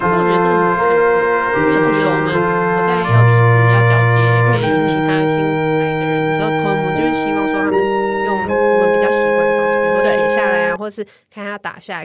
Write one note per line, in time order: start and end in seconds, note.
0.00 0.75 F3
0.00 1.53 F4
0.00 0.78 A4
0.00 3.04 C5
0.75 1.52 A#3
0.75 2.32 A#4
1.53 2.31 D#3
1.53 2.30 G4
2.31 3.08 F3
2.31 4.60 F4
2.31 3.08 A4
3.04 4.62 A#2
3.04 8.47 A#4
3.04 4.57 D5
4.60 6.92 D#3
4.60 10.76 D#4
4.60 7.69 G5
6.94 7.69 D#4
7.69 8.44 G3
7.69 8.48 A#5
8.44 10.75 G#3
8.44 10.76 C5
8.44 10.76 G#5